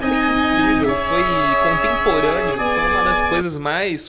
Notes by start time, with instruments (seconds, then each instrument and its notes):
0.00 tuba C4, cello D#4, oboe D#5, violin G#5
0.83 tuba C#4, cello G#4, oboe C#5, violin E5
2.56 tuba B3, oboe D5, violin G#5